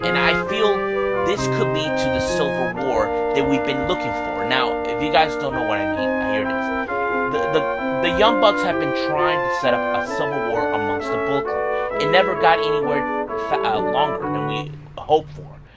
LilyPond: <<
  \new Staff \with { instrumentName = "trumpet" } { \time 4/4 \tempo 4 = 131 f''4 d''2 c''4 | g''4 gis''4 f''2~ | f''1 | g''4 gis''4 g''4 f''4 |
g''2 f''4 g''4 | a''4 g''4 a''8 g''8 fis''4 | e''4 d''4 e''4 cis''4 | d''4 cis''4 d''4 b'4 | }
  \new Staff \with { instrumentName = "horn" } { \time 4/4 c''2 b'4 g'4 | c''2 ais'2~ | ais'1~ | ais'4 c''4. ais'8 gis'4 |
cis''4 c''4. b'8 c''4~ | c''4 d''4 a'2~ | a'4 b'2 a'4~ | a'8 gis'8 a'2. | }
  \new Staff \with { instrumentName = "trombone" } { \time 4/4 gis'4 g'4. f'8 dis'4~ | dis'2 d'2~ | d'1 | dis'2 e'4 f'4~ |
f'4 e'4 f'4 g'4 | f'2 e'4 d'4 | cis'4 fis'4 e'2 | d'4 e'4 d'8 e'8 fis'4 | }
  \new Staff \with { instrumentName = "tuba" } { \time 4/4 f4 g2 c4 | c'4 f4 ais2~ | ais1 | dis'4 c'2 cis'8 c'8 |
ais4 c'4 d'4 e'4 | f'4 b4 cis'4 d'4 | a2 gis4 a4 | b4 a8 g8 fis4 d4 | }
>>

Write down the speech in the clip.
and I feel this could lead to the Silver War that we've been looking for. Now, if you guys don't know what I mean, here it is. The, the the Young Bucks have been trying to set up a civil war amongst the Bull Club. It never got anywhere fa- uh, longer than we hoped for